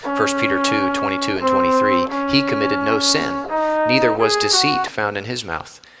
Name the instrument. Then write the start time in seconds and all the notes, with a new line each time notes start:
trombone
0.04 C#4
1.40 C4
2.08 C#4
3.49 D#4
4.20 G#4
4.52 F#4